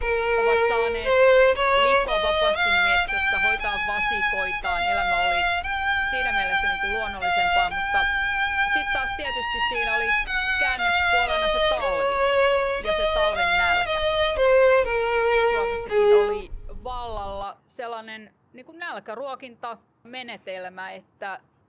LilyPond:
\new Staff \with { instrumentName = "violin" } { \time 4/4 \tempo 4 = 117 ais'2 c''4 cis''4 | dis''4 f''4 g''4 gis''4~ | gis''4 f''2 g''4~ | g''2 f''4 g''4~ |
g''2 ais''4 gis''4 | fis''4 f''4 dis''4 cis''4~ | cis''4 dis''4 f''4 dis''4 | c''4 ais'2 gis'4 | }